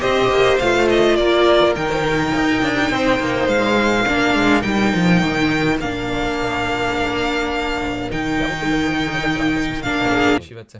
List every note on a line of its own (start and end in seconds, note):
0.00 0.29 C4
0.00 0.58 G4
0.00 1.16 C5
0.00 0.58 D#5
0.29 0.58 A#3
0.59 1.18 A3
0.59 1.75 F4
0.59 0.87 F5
0.89 1.16 D#5
1.16 1.75 A#3
1.16 2.92 A#4
1.16 1.73 D5
1.75 2.34 D#3
1.75 4.06 D#4
1.75 3.48 G5
2.34 2.62 D#4
2.62 2.90 D4
2.90 3.19 C4
2.90 4.07 C5
3.19 3.47 A#3
3.47 4.05 G#3
3.47 4.61 F5
4.07 4.34 A#3
4.07 4.62 D4
4.07 10.10 A#4
4.34 4.63 G#3
4.61 4.93 G3
4.61 5.77 D#4
4.61 5.77 G5
4.94 5.22 F3
5.22 5.79 D#3
5.79 8.10 A#3
5.79 8.11 D4
5.79 8.11 F5
8.11 9.85 D#3
8.11 9.84 D#4
8.11 9.82 G5
9.82 10.38 A#3
9.82 10.38 D4
9.82 10.38 F5
10.10 10.38 G#4